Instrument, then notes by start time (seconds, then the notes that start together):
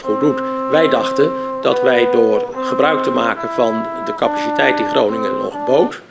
trombone
0.02 C4
1.67 B3
2.53 C4
3.35 E4
4.23 D4
5.07 C4
5.52 D4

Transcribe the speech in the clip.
goed doet. Wij dachten dat wij door gebruik te maken van de capaciteit die Groningen nog bood